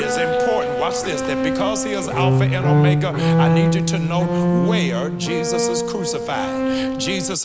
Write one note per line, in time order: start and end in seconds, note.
0.00 1.05 B3
1.05 2.11 C4
2.12 2.62 C3
2.62 3.15 D3
3.17 4.22 E3
4.22 5.26 F3
5.26 6.30 A#3
6.30 7.34 C4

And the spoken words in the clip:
is important, watch this, that because he is Alpha and Omega, I need you to note where Jesus is crucified. Jesus